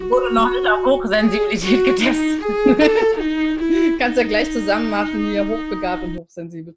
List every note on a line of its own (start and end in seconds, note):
0.00 1.17 F#4
1.17 1.57 G#4
1.63 1.99 F#4
1.99 2.39 D#4
2.41 2.80 G#4
2.80 3.17 A4
3.17 3.57 D#4
3.59 3.99 E4
4.01 6.18 D#4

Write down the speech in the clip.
Wurde noch nicht auf Hochsensibilität getestet. Kannst ja gleich zusammen machen, hier hochbegabt und hochsensibel.